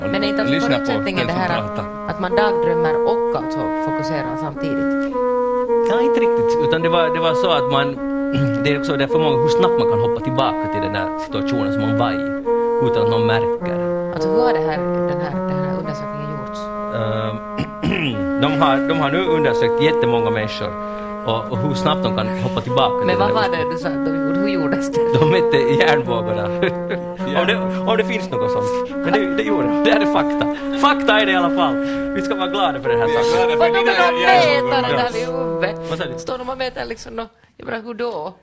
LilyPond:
\new Staff \with { instrumentName = "bassoon" } { \time 4/4 \tempo 4 = 53 cis'4 gis4 ais4 dis'4 | cis'8 b8 ais4 b4 cis'4 | ais4 dis'4 cis'4 ais4 | f8 dis8 f8 fis8 gis2 |
cis'4 ais4 gis4 fis4 | b4 cis'4 ais4 f4 | fis4 b8 cis'8 d'4 cis'4~ | cis'4 ais4 b4 e4 | }